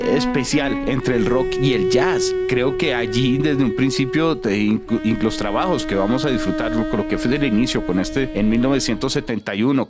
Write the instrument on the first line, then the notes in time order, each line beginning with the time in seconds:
viola
0.00 B3
0.51 C#4
0.99 F#4
4.86 D#4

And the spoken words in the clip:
especial entre el rock y el jazz. Creo que allí desde un principio los trabajos que vamos a disfrutar, lo que fue del inicio, con este en 1971,